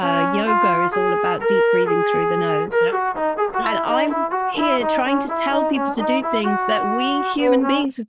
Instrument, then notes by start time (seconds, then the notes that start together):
trombone
0.01 C#4
0.46 F4
0.91 G#4
1.41 A#4
1.86 G#4
2.71 A#4
2.92 F#4
3.16 D#4
3.37 G#4
3.53 F#4
3.64 E4
3.87 D#4
4.10 E4
4.31 F#4
4.57 E4
4.81 D#4
5.05 C#4
5.28 E4
5.51 D#4
5.74 C#4
5.99 D#4
6.22 E4
6.44 F#4
7.38 B3
7.61 C#4